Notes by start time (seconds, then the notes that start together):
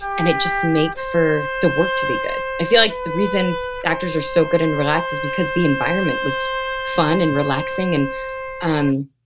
0.00 G4
0.96 C5
2.88 B4
3.85 C5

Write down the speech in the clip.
and it just makes for the work to be good. I feel like the reason the actors are so good and relaxed is because the environment was fun and relaxing. And um,